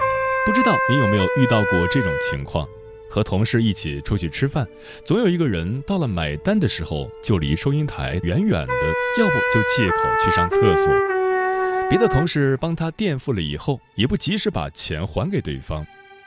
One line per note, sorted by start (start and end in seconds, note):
0.00 1.18 C5
1.18 2.37 B4
2.37 8.67 A4
8.67 9.87 B4
9.88 10.48 A4
10.51 11.09 G4
11.09 12.29 F#4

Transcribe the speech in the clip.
不知道你有没有遇到过这种情况？和同事一起出去吃饭，总有一个人到了买单的时候就离收银台远远的，要不就借口去上厕所。别的同事帮他垫付了以后，也不及时把钱还给对方。